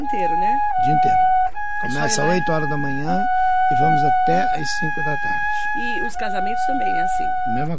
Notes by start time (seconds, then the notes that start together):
0.00 G#5
0.71 F#5
1.54 G#5
3.04 F#5
4.56 G#5
6.13 F#5